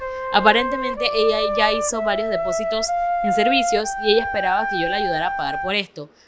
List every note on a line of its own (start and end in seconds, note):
0.00 0.95 C5
0.96 1.91 D5
1.91 2.86 E5
2.86 3.81 F5
3.82 5.71 G5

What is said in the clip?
Aparentemente ella ya hizo varios depósitos en servicios y ella esperaba que yo la ayudara a pagar por esto,